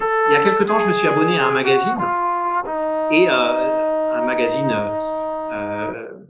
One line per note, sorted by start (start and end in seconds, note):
0.00 0.66 A4
0.67 1.64 G#4
1.64 1.97 F#4
1.98 2.64 F4
2.65 5.94 D#4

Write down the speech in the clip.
il y a quelque temps, je me suis abonné à un magazine et euh, un magazine euh,